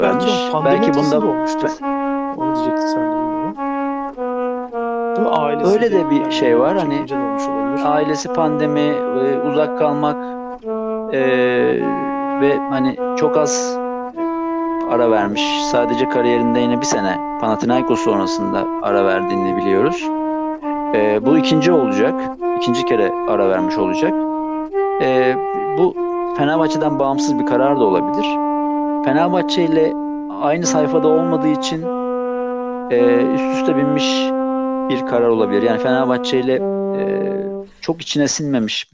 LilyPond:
\new Staff \with { instrumentName = "saxophone" } { \time 4/4 \tempo 4 = 51 b8 cis'8 dis'8 cis'8 dis'4 cis'8 b8 | ais4 dis'4 cis'4 b4~ | b4 a8 b8 cis'4 b4 | e'4 d'2 e'4 |
f'4 dis'8 d'8 c'4 f'4 | dis'4 g'4 f'8 dis'8 d'4~ | d'2 c'4 b4 | c'2 b4 g4 | }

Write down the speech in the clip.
vermiş. Belki etkisi bunda olmuştur. Onu diyecektin sen de bilmiyorum ama. Değil mi? Ailesiyle öyle de bir yani şey var. Hani de olmuş olabilir. ailesi pandemi, e, uzak kalmak e, ve hani çok az e, ara vermiş. Sadece kariyerinde yine bir sene Panathinaikos sonrasında ara verdiğini biliyoruz. E, bu ikinci olacak. İkinci kere ara vermiş olacak. E, bu Fenerbahçe'den bağımsız bir karar da olabilir. Fenerbahçe ile aynı sayfada olmadığı için e, üst üste binmiş bir karar olabilir. Yani Fenerbahçe ile e, çok içine sinmemiş